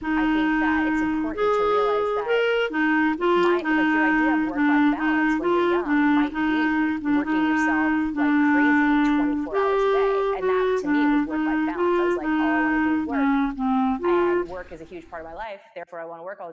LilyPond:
\new Staff \with { instrumentName = "clarinet" } { \time 4/4 \tempo 4 = 133 dis'2. gis'4~ | gis'4 ais'4 dis'4 f'4 | dis'2 d'4 dis'4 | f'4 d'4 dis'4. d'8 |
dis'2 d'2~ | d'4 g'2 fis'4 | d'4 dis'4 f'4 dis'4~ | dis'4 cis'4 c'4 f'4 | }